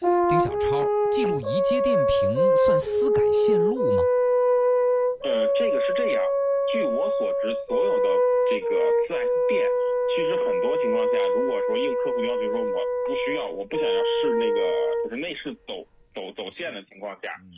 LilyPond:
\new Staff \with { instrumentName = "horn" } { \time 4/4 \tempo 4 = 127 f'4 gis'2 cis''4~ | cis''4 c''4 gis'2 | b'2. cis''4~ | cis''1~ |
cis''16 b'2 ais'4 b'8.~ | b'1~ | b'1~ | b'4 ais'2. | }